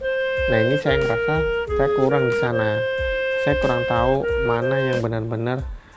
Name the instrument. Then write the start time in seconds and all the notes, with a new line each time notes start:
clarinet
0.00 C5
0.84 A#4
1.67 G#4
2.07 A#4
2.50 C5
4.20 A#4
4.59 C5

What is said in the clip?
Nah ini saya ngerasa saya kurang di sana. Saya kurang tahu mana yang benar-benar